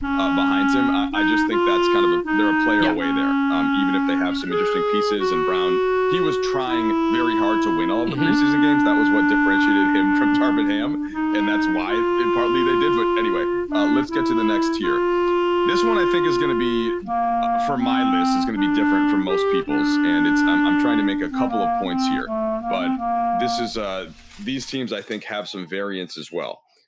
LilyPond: \new Staff \with { instrumentName = "clarinet" } { \time 4/4 \tempo 4 = 81 cis'4. dis'8 f'4 dis'4 | cis'2 gis'4 fis'4~ | fis'4 e'2 d'4~ | d'2. dis'4 |
f'2~ f'8 d'8 e'4 | f'2. ais4 | c'4 d'4 g'8 d'4.~ | d'8. c'16 ais8 c'8 a8 ais16 c'16 ais4 | }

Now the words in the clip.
Uh, behind him, I, I, just think that's kind of a they're a player yeah. away there. Um, even if they have some interesting pieces, and Brown he was trying very hard to win all of the mm-hmm. preseason games. That was what differentiated him from Darvin Ham, and that's why it, partly they did. But anyway, uh, let's get to the next tier. This one I think is going to be for my list is going to be different from most people's, and it's I'm, I'm trying to make a couple of points here, but this is uh these teams I think have some variance as well,